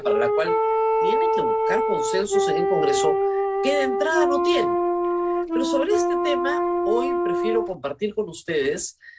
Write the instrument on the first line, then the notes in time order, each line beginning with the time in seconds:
saxophone
0.00 G#4
0.43 A4
2.27 G4
4.09 F4
5.45 E4
5.87 F4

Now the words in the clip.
para la cual tiene que buscar consensos en el Congreso que de entrada no tienen. Pero sobre este tema hoy prefiero compartir con ustedes